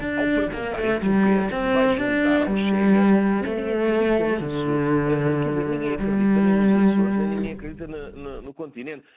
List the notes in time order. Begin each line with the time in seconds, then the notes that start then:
0.00 D4
0.52 A#3
0.76 A3
1.01 G3
1.51 C4
1.97 D4
2.46 G3
3.45 A3
4.40 D3
5.98 G3